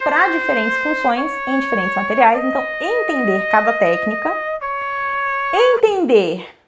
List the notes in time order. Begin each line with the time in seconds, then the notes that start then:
0.00 C5
1.15 C#5
2.33 D#5
4.60 C#5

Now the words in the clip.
para diferentes funções em diferentes materiais, então entender cada técnica, entender